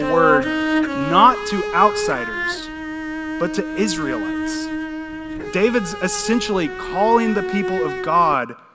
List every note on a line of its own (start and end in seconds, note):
0.01 0.43 C4
0.43 0.85 D#4
0.85 1.28 C#4
1.28 2.12 G#4
2.13 2.54 F4
2.54 5.40 D#4
5.40 6.63 G#4
6.63 8.32 F#4